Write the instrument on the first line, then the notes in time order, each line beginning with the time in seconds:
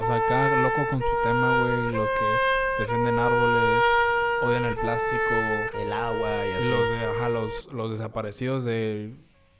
oboe
0.00 A4
1.00 A#4
1.92 C5
2.87 A#4
4.76 A4
5.72 A#4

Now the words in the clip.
O sea, cada loco con su tema, güey. Los que defienden árboles, odian el plástico. El agua y Y así. los de... Ajá, los, los desaparecidos de...